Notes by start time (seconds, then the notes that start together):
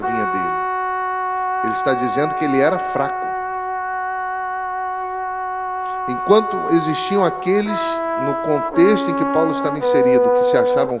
0.01 F#4
7.66 E4
8.72 C#4
9.79 B3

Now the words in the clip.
vinha dele, ele está dizendo que ele era fraco. Enquanto existiam aqueles, no contexto em que Paulo estava inserido, que se achavam